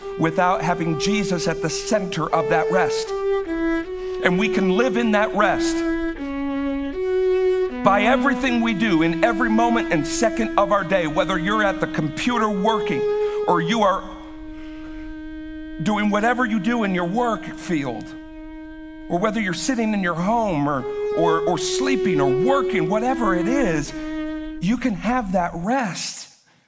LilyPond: \new Staff \with { instrumentName = "viola" } { \time 4/4 \tempo 4 = 78 g'2. a'4 | g'8 e'8 fis'2 e'4 | cis'4 fis'4 b4 e'4~ | e'2 dis'2 |
gis'2 dis'2~ | dis'1~ | dis'2. gis'4 | fis'2 e'4 dis'4 | }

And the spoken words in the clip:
without having Jesus at the center of that rest. And we can live in that rest by everything we do in every moment and second of our day, whether you're at the computer working or you are doing whatever you do in your work field, or whether you're sitting in your home or, or, or sleeping or working, whatever it is, you can have that rest